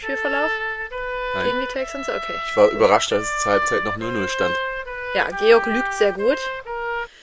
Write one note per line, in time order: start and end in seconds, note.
0.02 0.90 A4
0.90 1.76 B4
1.76 3.09 E5
3.10 3.98 D5
3.99 4.85 C5
4.85 5.29 B4
5.31 6.18 G4
6.18 6.62 C5
6.65 7.07 A#4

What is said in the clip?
Spielverlauf Nein. gegen die Texans? Okay. Ich war überrascht, dass es zur Halbzeit noch 0-0 stand. Ja, Georg lügt sehr gut.